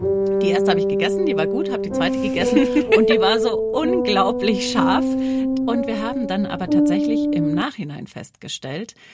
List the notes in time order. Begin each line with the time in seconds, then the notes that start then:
0.00 G3
1.90 C4
2.39 B3
2.87 A3
3.82 B3
4.74 C4
5.70 C#4
6.67 D4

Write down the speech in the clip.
Die erste habe ich gegessen, die war gut, habe die zweite gegessen und die war so unglaublich scharf. Und wir haben dann aber tatsächlich im Nachhinein festgestellt,